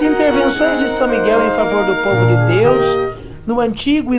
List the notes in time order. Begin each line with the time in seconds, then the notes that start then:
0.00 D#4 F#4 A#4 F#5
0.27 C#4 F4
0.52 C4 D#4 G#4
0.80 A#4
1.05 A#3 C5
1.32 G#3 F5
1.57 A#3 A#4
2.11 A#2 D4
2.38 G#4
2.59 D#3 A#3 G4 D#5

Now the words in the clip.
intervenções de São Miguel em favor do povo de Deus, no Antigo e